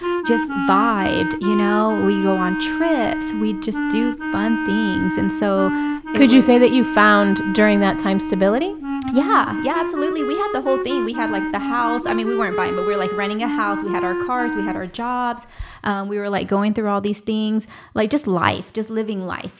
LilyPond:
\new Staff \with { instrumentName = "clarinet" } { \time 4/4 \tempo 4 = 130 f'8 dis'8 cis'4 dis'4 f'4 | dis'1 | d'4 dis'2. | d'4 dis'2.~ |
dis'2. cis'8 c'16 cis'16~ | cis'8 dis'8 f'8 fis'8 gis'4 fis'8 f'8 | dis'4 cis'8 dis'8 f'8 g'8 gis'4~ | gis'4 d'8 dis'8 f'4 dis'4 | }